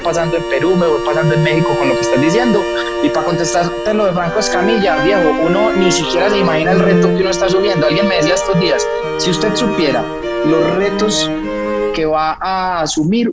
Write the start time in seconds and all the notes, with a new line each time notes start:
0.00 A#3 F4 D5 A#5
4.21 B3 G4 G5
4.50 F4
4.81 C4 D#4 C5
5.41 C#4 F4 F5
5.74 A#4
5.99 C4 G4 D#5
6.61 F3 F4 A4
7.21 A#3 A#4 D5
8.11 G4
8.40 G#4
9.02 D#3 G4 D#5
10.20 A#3 F4 D5
10.79 G3 D#4 D#5
11.11 D#3
11.40 G#3 C5
11.72 G#4